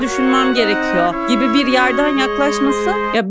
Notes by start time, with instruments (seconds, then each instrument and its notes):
0.00 cello A#3, clarinet F#4, trumpet C#5, oboe F#5
0.54 cello C4, clarinet D#4, trumpet D#5
1.07 cello C#4, clarinet E4, trumpet C#5, oboe E5
1.61 clarinet F#4, oboe D#5
2.13 cello G#3, clarinet G#4
2.67 trumpet C5